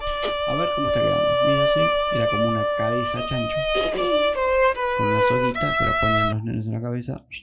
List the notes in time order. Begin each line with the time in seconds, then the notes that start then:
0.00 D5
3.15 D#5
3.97 D5
4.35 C5
4.75 B4
5.54 E5